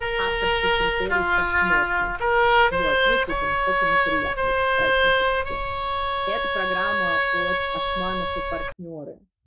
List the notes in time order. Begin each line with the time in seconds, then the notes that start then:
0.00 A#4
1.09 F4
2.20 A#4
2.71 C5
3.28 C#5
4.36 C5
5.44 C#5